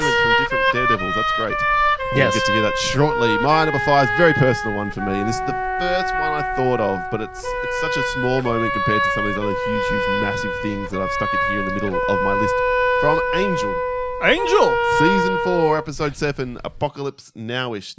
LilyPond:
\new Staff \with { instrumentName = "oboe" } { \time 4/4 \tempo 4 = 121 ais'4 c''8 d''8 dis''4 d''4 | c''2 ais'4 gis'4~ | gis'2 fis'2~ | fis'2. b'4~ |
b'4 cis''2 b'4~ | b'2 cis''2 | b'1~ | b'4 ais'2. | }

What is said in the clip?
moments from different Daredevils. That's great. We'll Yes. get to hear that shortly. My number five is a very personal one for me, and this is the first one I thought of, but it's it's such a small moment compared to some of these other huge, huge, massive things that I've stuck it here in the middle of my list. From Angel, Angel! season four, episode seven, Apocalypse Nowish.